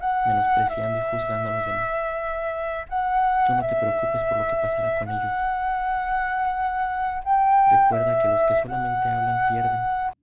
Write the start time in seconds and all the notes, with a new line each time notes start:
0.00 F#5
0.68 E5
2.88 F#5
3.60 E5
5.05 F#5
7.24 G5
7.92 E5
8.67 F#5